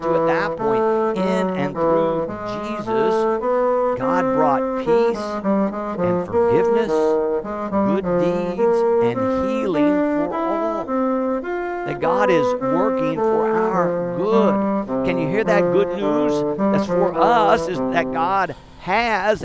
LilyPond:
\new Staff \with { instrumentName = "bassoon" } { \time 4/4 \tempo 4 = 105 e4 a4 fis4 e4 | gis4 a4 b4 c'4~ | c'8 ais8 gis8 g8 gis8 f8 ais4 | dis4 gis8 g8 f4 ais4 |
c'4 d'4 e'4 c'4 | f'4 b4 c'4 a4 | f4 g4 c4 f4 | d4 g8 f8 e4 c4 | }